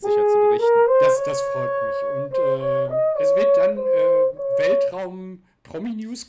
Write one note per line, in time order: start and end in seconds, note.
0.03 0.59 G#4
0.59 0.87 A#4
0.87 1.15 C5
1.15 2.31 C#5
2.31 2.59 C5
2.59 2.88 C#5
2.90 3.16 D#5
3.16 3.73 C#5
3.75 4.33 C5
4.36 4.91 C#5